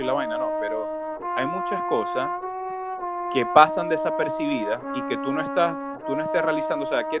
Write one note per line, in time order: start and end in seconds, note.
0.00 1.20 D#4
1.21 2.41 F4
2.41 2.99 F#4
2.99 3.58 F4
3.58 4.78 D#4
4.79 5.99 C#4
5.99 7.19 D#4